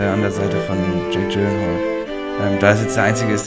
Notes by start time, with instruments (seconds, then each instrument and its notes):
0.00 cello D3, viola A3, violin F4 D5
0.33 cello E3, violin G4
0.68 cello F3, viola F4, violin A4
1.04 cello G3
1.36 cello A3, viola E4, violin C5
2.06 cello B3, viola D4, violin G4 D5
2.75 viola C4, cello C4, violin E5
3.06 viola B3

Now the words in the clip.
an der Seite von Jake Gyllenhaal. Ähm, da es jetzt der einzige ist,